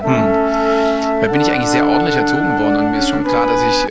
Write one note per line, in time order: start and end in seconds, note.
0.00 1.29 A3
0.00 1.28 C#4
0.00 3.24 A4
0.00 1.27 E5
1.27 2.58 D3
1.27 3.86 D4
1.27 3.20 F#5
2.59 2.90 D4
2.90 3.23 C#4
3.23 3.87 B3
3.23 3.88 B4
3.23 3.88 G#5